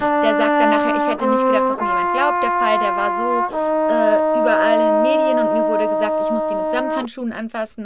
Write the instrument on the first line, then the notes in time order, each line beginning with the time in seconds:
trombone
0.00 D4
1.19 C4
1.79 F4
3.51 D#4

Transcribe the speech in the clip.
der sagt dann nachher, ich hätte nicht gedacht, dass mir jemand glaubt. Der Fall, der war so äh, überall in den Medien und mir wurde gesagt, ich muss die mit Samthandschuhen anfassen